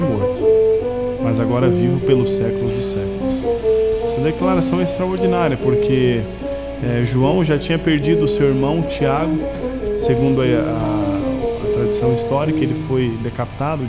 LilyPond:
\new Staff \with { instrumentName = "tuba" } { \time 4/4 \tempo 4 = 150 c'8 b8 a4 b4 c'4 | f4 g2. | c'8 ais8 a4 ais4 c'4 | cis'4 ais4 gis4 fis4 |
cis'4 cis4 fis2 | gis2 cis'8 ais8 dis'8 cis'8 | c'8 gis8 ais4 dis4 dis'8 d'8 | c'8 ais8 gis4 ais4 dis4 | }